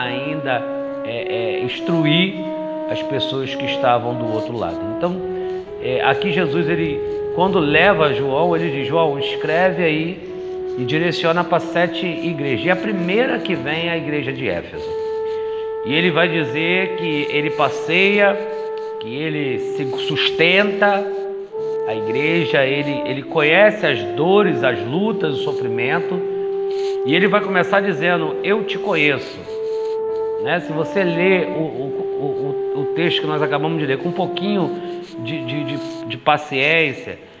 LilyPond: \new Staff \with { instrumentName = "horn" } { \time 4/4 \tempo 4 = 53 cis'4 fis'8 e'8 dis'4 cis'8 dis'8 | e'8 fis'8 gis'2.~ | gis'4 fis'4 e'2~ | e'4 a'2.~ |
a'4 g'2 a'4 | d'8 e'8 f'4 g'2~ | g'2 a'4 d'4 | g'2 f'4 e'4 | }